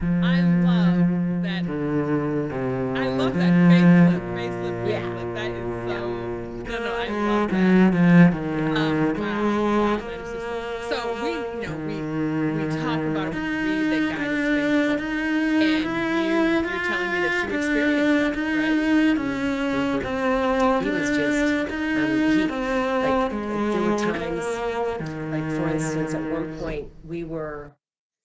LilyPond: \new Staff \with { instrumentName = "cello" } { \time 4/4 \tempo 4 = 72 f2 d4 c4 | f4 ais,2. | ais8 gis8 fis8 f8 dis4 gis4 | ais2 dis2 |
dis'4 d'4 dis'4 e'4 | f'4 d'4 dis'4 cis'4 | c'4 d'4 dis'4 c'4 | gis4 ais4 dis2 | }